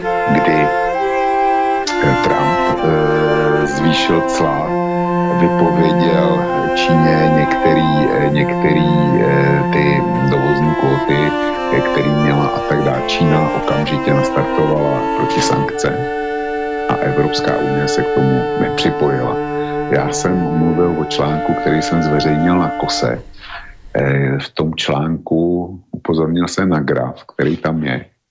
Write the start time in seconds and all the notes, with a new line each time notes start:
0.00 F4 A4 C5 F5
0.91 E4 G4 G5
1.84 D4 F4 F5 A5
2.29 C4 E5
2.76 A#3 D5 G5
3.69 C4 E4 C5
4.62 F3 F4 A5
6.47 C4 G5
7.39 E4
8.30 F3 F4 A5
10.17 F4
10.65 E4
11.08 D4 D5
11.56 C4
12.01 A#3 G5
12.93 A3 C5
13.39 A#3 D4
13.63 D5
13.85 C4 E4 C5
14.30 A#4
14.76 C#4 A4 A5
15.70 D4 F#5
18.47 D3
21.26 D4 F5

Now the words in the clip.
kdy eh, Trump eh, zvýšil cla, vypověděl Číně některý, některý ty dovozní kvóty, který měla a tak dále. Čína okamžitě nastartovala proti sankce a Evropská unie se k tomu nepřipojila. Já jsem mluvil o článku, který jsem zveřejnil na Kose. Eh, v tom článku upozornil jsem na graf, který tam je,